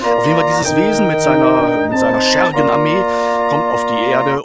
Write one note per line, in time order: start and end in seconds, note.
0.00 0.65 A#3
0.00 0.62 F4
0.00 0.65 D5
0.00 0.64 A#5
0.64 1.25 D#3
0.64 2.51 D#4
0.64 1.90 A#4
0.64 1.89 G5
1.25 1.56 D#4
1.57 1.88 D4
1.90 2.53 C4
1.90 2.52 C5
1.90 2.51 A5
2.51 4.38 A#3
2.51 4.38 F4
2.51 4.38 D5
2.51 4.38 A#5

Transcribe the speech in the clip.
Auf jeden Fall dieses Wesen mit seiner, mit seiner Schergenarmee kommt auf die Erde,